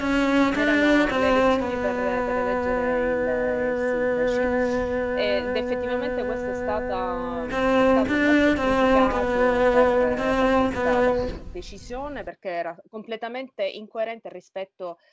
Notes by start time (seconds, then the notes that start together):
0.00 C#4
0.55 D4
1.09 C4
1.60 B3
7.51 C4
8.08 D4
8.56 C4
9.11 B3
10.17 C4
10.74 B3